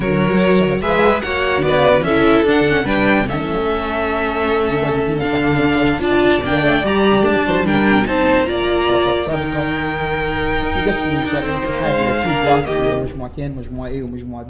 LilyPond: <<
  \new Staff \with { instrumentName = "violin" } { \time 4/4 \tempo 4 = 147 cis''2 e''4 fis''4 | d''4 e''4 fis''4 g''4 | e''1~ | e''8. f''2 a''4 g''16~ |
g''8. ais''4 a''4 g''4 a''16~ | a''8. ais''2 g''4~ g''16~ | g''1~ | g''4 f''2 dis''4 | }
  \new Staff \with { instrumentName = "violin" } { \time 4/4 ais'2 b'4 cis''4 | b'4 a'2 b'4 | a'1~ | a'2~ a'8. d''4~ d''16~ |
d''2~ d''16 c''8 ais'4 c''16~ | c''8. d''2 ais'4~ ais'16~ | ais'1 | c''2 ais'8 gis'8 g'4 | }
  \new Staff \with { instrumentName = "viola" } { \time 4/4 fis'2 gis'4 fis'4~ | fis'4 e'4 d'8 cis'8 d'4 | cis'1~ | cis'8. d'2 f'4 d'16~ |
d'8. g'4. fis'8 d'4 dis'16~ | dis'8. f'2 dis'4~ dis'16~ | dis'1~ | dis'2 d'4 ais4 | }
  \new Staff \with { instrumentName = "cello" } { \time 4/4 fis2 gis4 ais4 | b4 cis'4 d'4 g4 | a1~ | a8. d2 d'4 ais16~ |
ais16 a8 g4 d'4 g4 c'16~ | c'8. ais2 dis4~ dis16~ | dis2 dis'4. d'8 | c'8 ais8 gis4 ais4 dis4 | }
>>